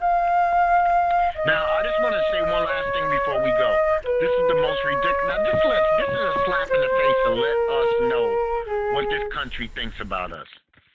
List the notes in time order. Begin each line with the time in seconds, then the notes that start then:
0.00 F5
1.34 D#5
2.67 C#5
3.32 D#5
4.04 B4
4.66 C#5
5.33 D#5
5.99 C#5
6.69 C5
7.35 A#4
8.65 G#4